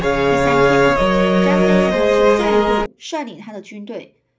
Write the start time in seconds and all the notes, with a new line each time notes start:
0.00 C#3 G#4 C#5 F5
0.95 F#3 A#4 D#5
1.91 G#3 G#4 C5
2.38 A#4